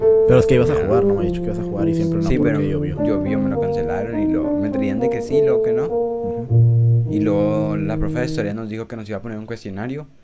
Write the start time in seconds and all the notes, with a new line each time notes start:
0.00 A3
0.89 G3
1.18 F3
1.77 E3
2.32 D3
2.96 D4
3.25 C4
3.53 A#3
4.12 D#4
4.43 D4
4.71 C4
4.99 A#3
5.30 A3
5.89 A#3
6.49 A#2
7.05 D#3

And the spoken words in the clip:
Pero es que ibas a jugar, no me has dicho que ibas a jugar y siempre no sí, porque pero llovió. llovió, me lo cancelaron y lo me traían de que sí, luego que no. Y luego la profe de historia nos dijo que nos iba a poner un cuestionario